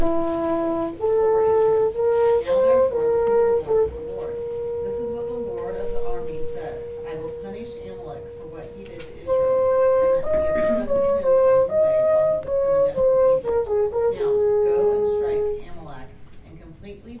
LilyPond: \new Staff \with { instrumentName = "horn" } { \time 4/4 \tempo 4 = 123 e'2 a'2 | ais'4 c''4 ais'4. a'8 | ais'1~ | ais'1~ |
ais'2. c''4~ | c''4 dis''4~ dis''16 cis''8. c''4 | dis''4. cis''4 c''4 ais'8 | gis'8 ais'8 gis'2. | }